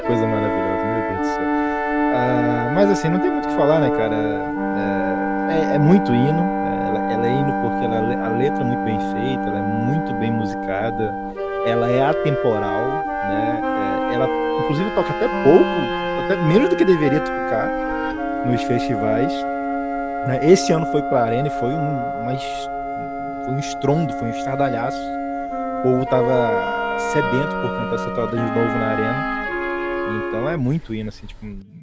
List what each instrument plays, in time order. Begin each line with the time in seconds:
0.00 bassoon C#4, clarinet E4, oboe A4, flute E5
1.13 bassoon D4, clarinet D4, flute F#5
3.41 bassoon D3
4.52 bassoon G3, oboe A#4, flute G5
11.34 bassoon G4, clarinet G4, flute D5
11.90 bassoon F4
12.47 bassoon D#4, flute G5
13.04 clarinet D4, bassoon D4
13.31 clarinet D#4
13.60 bassoon C4, oboe C5
14.15 bassoon A#3
14.74 bassoon G#3, clarinet F4, flute G#5
15.30 bassoon G3
15.87 bassoon F3
17.00 bassoon C4, flute G5
17.56 clarinet D#4
17.87 oboe A#4
18.12 bassoon C#4, oboe G#4, flute F5
18.67 clarinet C#4
20.40 bassoon C#3
23.81 bassoon C#4
25.49 bassoon C4
26.05 bassoon A#3, oboe A#4
26.62 bassoon G#3
27.18 bassoon F#3, flute D#5
28.33 bassoon G#3, clarinet C4, oboe G#4
29.43 bassoon C#3, clarinet F4, flute C#5